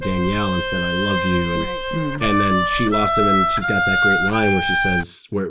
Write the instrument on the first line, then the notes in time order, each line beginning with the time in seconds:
oboe
0.01 C5
2.20 D5
2.91 E5
3.60 F5
4.32 G5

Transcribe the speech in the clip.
danielle and said i love you and Right. and then she lost him and she's got that great line where she says where